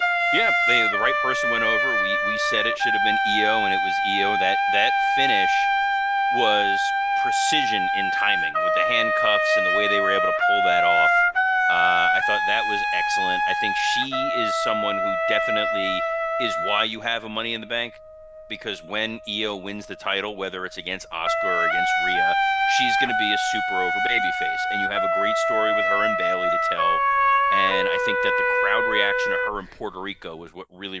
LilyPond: \new Staff \with { instrumentName = "trumpet" } { \time 4/4 \tempo 4 = 65 f''4 d''2 g''4~ | g''1~ | g''4~ g''16 dis''2 f''8.~ | f''16 fis''4 gis''2 e''8.~ |
e''2~ e''16 dis''4.~ dis''16~ | dis''2. e''8 fis''8 | g''4 fis''2 e''4~ | e''4 cis''4 b'2 | }